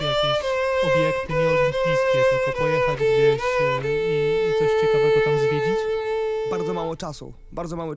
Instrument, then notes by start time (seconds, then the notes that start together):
violin
0.00 D5
0.41 C5
1.29 B4
1.71 C5
2.54 B4
2.99 A4
3.38 B4
3.82 A4